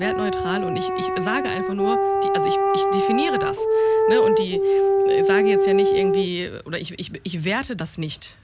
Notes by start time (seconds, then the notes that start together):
0.00 F#4
1.76 G4
3.57 A4
4.51 G4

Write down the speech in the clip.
wertneutral. Und ich, ich sage einfach nur, die, also ich, ich definiere das. Ne? Und die ich sage jetzt ja nicht irgendwie, oder ich, ich, ich werte das nicht.